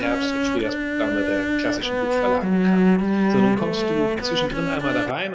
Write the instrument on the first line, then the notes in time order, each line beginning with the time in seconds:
cello
0.00 C#4
0.60 D4
1.82 B3
2.41 F#3
2.99 G3
3.58 A3
4.20 B3
4.52 C#4
4.80 D4